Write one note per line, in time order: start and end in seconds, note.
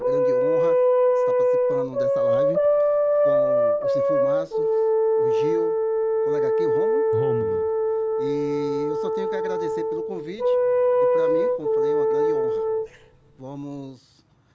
0.00 1.91 B4
1.92 2.54 C#5
2.54 3.82 D5
3.82 4.45 C#5
4.51 10.38 A4
10.38 11.61 B4
11.61 12.89 A4